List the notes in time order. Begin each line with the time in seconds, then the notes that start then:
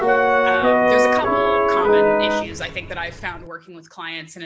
0.00 A#3 F#4 C#5
0.07 F#5
0.61 B3 B4 D#5
1.23 C#4 E4 G#4 C#5
1.83 G#3 D#4 B4